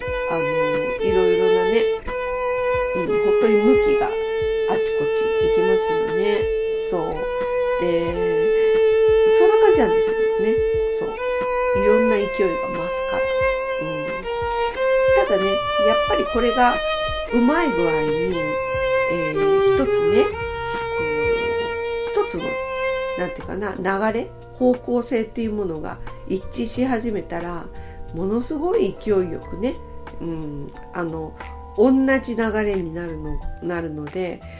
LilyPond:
\new Staff \with { instrumentName = "violin" } { \time 4/4 \tempo 4 = 59 b'4 a'4 b'4 gis'4 | a'2. b'4 | a'2. b'4 | c''2 ais'8 c''8 d''4 |
dis''4 ais'4 c''4 g'8 gis'8 | ais'2 c''4 ais'4~ | ais'1~ | ais'1 | }